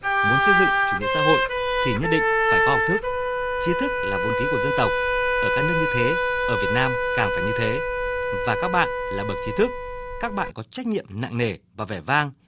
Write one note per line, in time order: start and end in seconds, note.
0.02 1.00 G4
1.00 1.48 C5
1.48 1.98 B4
2.01 3.01 A4
3.02 10.51 B4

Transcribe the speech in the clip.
muốn xây dựng chủ nghĩa xã hội thì nhất định phải có học thức. Trí thức là vốn quý của dân tộc. Ở các nước như thế, ở Việt Nam càng phải như thế. Và các bạn là bậc trí thức, các bạn có trách nhiệm nặng nề và vẻ vang